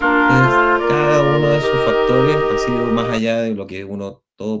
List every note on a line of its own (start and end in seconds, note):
0.00 0.41 A#3
0.00 0.40 D4
0.00 0.78 F4
0.00 0.39 A#4
0.39 0.81 A3
0.39 1.60 F4
0.39 0.78 C5
0.78 1.21 A#3
0.78 3.18 A#4
0.78 1.38 D5
1.21 1.60 A#2
1.41 3.18 D#5
1.60 3.18 D#3
1.60 3.18 G4